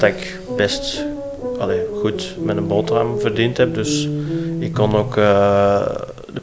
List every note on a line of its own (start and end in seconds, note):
0.00 0.47 F#3
0.47 0.69 B3
0.69 0.93 C#4
0.95 1.14 D4
1.14 1.38 C#4
1.41 1.65 B3
1.66 1.87 A3
1.87 2.11 G#3
2.12 2.36 F#3
2.37 2.85 E3
2.85 3.08 A3
3.08 3.32 G#3
3.33 3.57 F#3
3.58 3.82 E3
3.83 4.26 D3
4.26 4.73 E3
4.74 5.21 B2